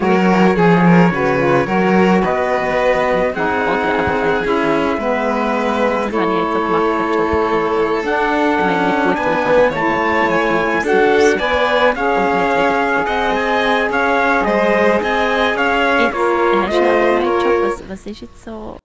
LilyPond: <<
  \new Staff \with { instrumentName = "trumpet" } { \time 4/4 \tempo 4 = 108 cis''1 | dis''2 fis''2 | e''2. cis''4~ | cis''2~ cis''8 fis''4.~ |
fis''8 gis''4 a''4 gis''4 fis''8~ | fis''8 gis''4 f''2 fis''8 | gis''4 f''4 dis''4 gis''4 | f''4 cis''4 dis''4 cis''4 | }
  \new Staff \with { instrumentName = "violin" } { \time 4/4 ais'4 gis'8 ais'8 b'4 ais'4 | b'2 gis'2~ | gis'4 b'2 a'4~ | a'1~ |
a'8 b'4 cis''2 a'8~ | a'8 d''4 cis''2 dis''8~ | dis''4 cis''4 c''4 dis''4 | cis''4 f'4 c''4 ais'4 | }
  \new Staff \with { instrumentName = "saxophone" } { \time 4/4 fis'4 gis'4 fis'8 f'8 fis'4~ | fis'2 dis'2 | e'4 b2 e'4~ | e'2~ e'8 d'4.~ |
d'4. e'2 fis'8~ | fis'8 b'4 gis'2~ gis'8~ | gis'1~ | gis'4 ais'4 f'2 | }
  \new Staff \with { instrumentName = "cello" } { \time 4/4 fis4 f4 cis4 fis4 | b2 c'2 | cis'4 gis2 a4~ | a2~ a8 d'4 cis'8~ |
cis'8 b4 a2 d'8~ | d'8 b4 cis'2 c'8~ | c'4 cis'4 gis4 c'4 | cis'4 ais4 a4 ais4 | }
>>